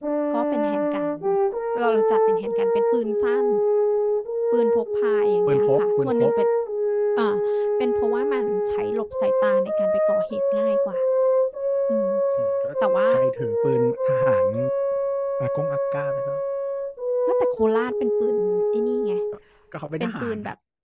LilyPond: \new Staff \with { instrumentName = "horn" } { \time 4/4 \tempo 4 = 99 d'2 g'8 ais'8 a'4 | ais'4 gis'2 ais'4 | gis'2 ais'4 gis'4~ | gis'2. c''4 |
dis''4 cis''4 c''4 cis''4~ | cis''4 c''4 ais'4 c''4 | cis''1 | b'4 a'8 gis'2~ gis'8 | }